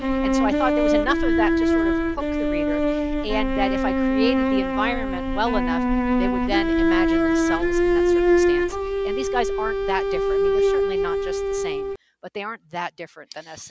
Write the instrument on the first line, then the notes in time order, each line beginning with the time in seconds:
viola
0.00 C4
0.51 D4
1.07 E4
2.19 D4
3.27 C4
5.44 B3
6.51 E4
7.60 F4
8.71 G4